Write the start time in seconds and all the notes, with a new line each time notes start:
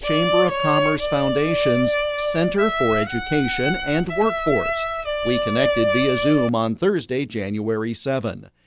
0.02 D5
0.49 C#5
0.98 D5
2.58 E5
3.06 F#5
4.09 E5
5.04 D5